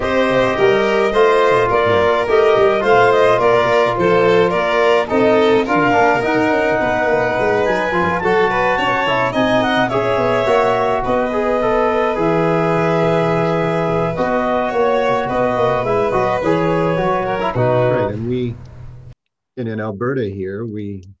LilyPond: <<
  \new Staff \with { instrumentName = "clarinet" } { \time 4/4 \tempo 4 = 106 dis''2. d''4 | dis''4 f''8 dis''8 d''4 c''4 | d''4 dis''4 f''4 fis''4~ | fis''4. gis''4 a''4.~ |
a''8 gis''8 fis''8 e''2 dis''8~ | dis''4. e''2~ e''8~ | e''4 dis''4 cis''4 dis''4 | e''8 dis''8 cis''2 b'4 | }
  \new Staff \with { instrumentName = "violin" } { \time 4/4 c''4 ais'4 c''4 ais'4~ | ais'4 c''4 ais'4 a'4 | ais'4 a'4 ais'2 | b'2~ b'8 a'8 b'8 cis''8~ |
cis''8 dis''4 cis''2 b'8~ | b'1~ | b'2 cis''4 b'4~ | b'2~ b'8 ais'8 fis'4 | }
  \new Staff \with { instrumentName = "trombone" } { \time 4/4 g'2 f'2 | g'4 f'2.~ | f'4 dis'4 f'8 d'8 dis'4~ | dis'2 f'8 fis'4. |
e'8 dis'4 gis'4 fis'4. | gis'8 a'4 gis'2~ gis'8~ | gis'4 fis'2. | e'8 fis'8 gis'4 fis'8. e'16 dis'4 | }
  \new Staff \with { instrumentName = "tuba" } { \time 4/4 c'4 g4 a4 ais4 | a8 g8 a4 ais4 f4 | ais4 c'4 d'8 ais8 dis'8 cis'8 | b8 ais8 gis8 fis8 f8 fis4 cis'8~ |
cis'8 c'4 cis'8 b8 ais4 b8~ | b4. e2~ e8~ | e4 b4 ais4 b8 ais8 | gis8 fis8 e4 fis4 b,4 | }
>>